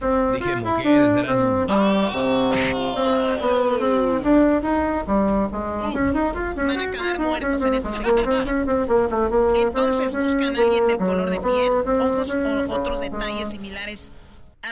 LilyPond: \new Staff \with { instrumentName = "bassoon" } { \time 4/4 \tempo 4 = 142 c'4 f'8 e'8 d'4 c'4 | g4 c2 c'4 | b4 c'4 d'4 dis'4 | g4 gis4 cis'8 dis'8 f'8 cis'8 |
fis'8 f'8 dis'8 cis'8 c'8 gis8 ais8 c'8 | cis'8 c'8 ais8 a8 ais4 c'4 | cis'4 ais4 fis4 b4 | c'4 cis'4 cis4 gis4 | }